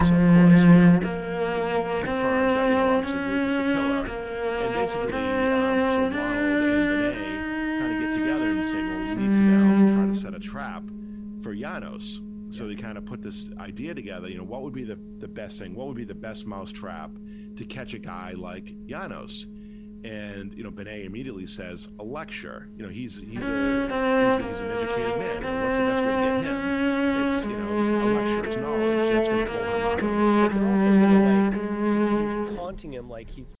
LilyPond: \new Staff \with { instrumentName = "cello" } { \time 4/4 \tempo 4 = 59 f4 ais4 c'4 cis'4 | ais4 c'4 d'4 dis'4~ | dis'4 g4 gis2~ | gis1~ |
gis1~ | gis2. cis'8 c'8 | ais4 c'4 cis'4 gis4 | a4 ais8 gis8 g4 gis4 | }